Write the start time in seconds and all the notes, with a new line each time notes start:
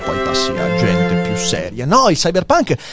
0.00 C4 G4 C5 E5
0.55 F3 A4 F5